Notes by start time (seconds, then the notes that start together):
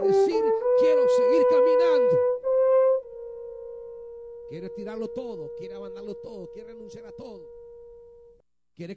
0.00 G4
0.31 A4
0.61 B4
2.43 C5
3.02 A#4